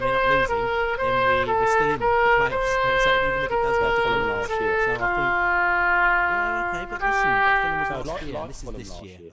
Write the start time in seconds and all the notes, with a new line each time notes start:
0.00 C5
0.48 A#4
0.97 C5
1.46 A4
2.00 A#4
2.50 C5
3.49 A#4
4.49 A4
4.99 F4
7.00 G4